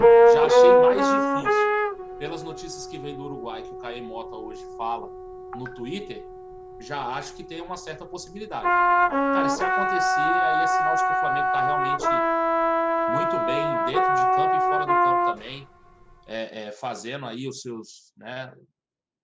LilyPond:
\new Staff \with { instrumentName = "trombone" } { \time 4/4 \tempo 4 = 125 ais4 b4 cis'4 gis'4 | fis'1~ | fis'1~ | fis'1~ |
fis'2 f'4 cis'4 | fis'1~ | fis'4 e'2.~ | e'4 fis'2 f'4 | }